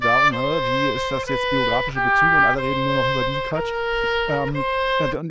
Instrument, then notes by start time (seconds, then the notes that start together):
oboe
0.00 D5
0.32 C5
1.26 B4
1.95 G4
2.57 C5
3.54 A#4
4.53 C5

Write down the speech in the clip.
darum, hä, wie ist das jetzt biografische Bezüge und alle reden nur noch über diesen Quatsch. Ähm, und